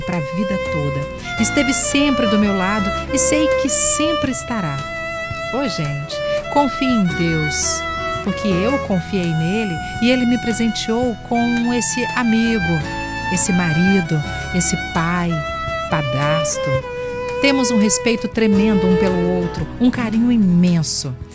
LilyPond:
\new Staff \with { instrumentName = "violin" } { \time 4/4 \tempo 4 = 98 c''2 f''4 d''4 | e''4 c''4 d''4 e''4~ | e''2 d''8 e''4 fis''8~ | fis''8 e''4 cis''4 fis''4.~ |
fis''2~ fis''8 g''8 a''4 | g''4 a''4 g''4 fis''4~ | fis''4 e''4 d''4 c''8 b'8~ | b'2 a'2 | }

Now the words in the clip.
para a vida toda. Esteve sempre do meu lado e sei que sempre estará. Ô, gente, confie em Deus, porque eu confiei nele e ele me presenteou com esse amigo, esse marido, esse pai, padrasto. Temos um respeito tremendo um pelo outro, um carinho imenso.